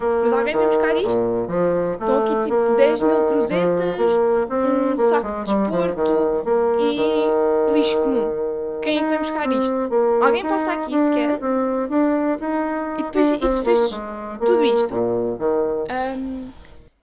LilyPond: \new Staff \with { instrumentName = "bassoon" } { \time 4/4 \tempo 4 = 121 ais4 dis4 ais,4 f4 | a4 ais4 dis4 f4 | ais4 c'4 ais8 gis8 g8 f8 | dis4 ais4 dis2~ |
dis2 dis'4 c'4 | ais4 dis'4 d'4 c'4 | d'4 dis'4. d'8 c'8 ais8 | gis4 ais4 ais,4 dis4 | }